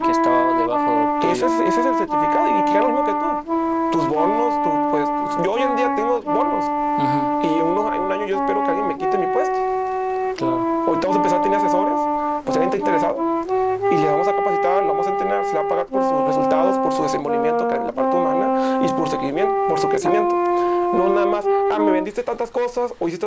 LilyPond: \new Staff \with { instrumentName = "saxophone" } { \time 4/4 \tempo 4 = 87 e'4 d'4 e'4 d'4~ | d'4 e'4 d'2 | cis'4 d'2. | cis'4 fis'2 e'4 |
d'2 c'8 d'8 e'8 fis'8 | g'2. c'4~ | c'4 ais4 c'2 | g'4 f'2 g'8 dis'8 | }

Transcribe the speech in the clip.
que estaba debajo tuyo. Ese es, ese es el certificado y que gana lo mismo que tú. Tus bonos, tu, pues, yo hoy en día tengo bonos y en, uno- en un año yo espero que alguien me quite mi puesto. Claro. Ahorita vamos a empezar a tener asesores, pues si alguien está interesado. Y le vamos a capacitar, lo vamos a entrenar, se le va a pagar por sus resultados, por su desenvolvimiento, que es la parte humana, y por su crecimiento. Por su crecimiento. No nada más, ah, me vendiste tantas cosas o hiciste